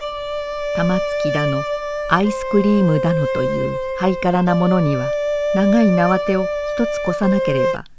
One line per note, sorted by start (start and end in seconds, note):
0.00 2.22 D5
2.23 4.45 C5
4.45 7.22 D5
7.22 7.76 C5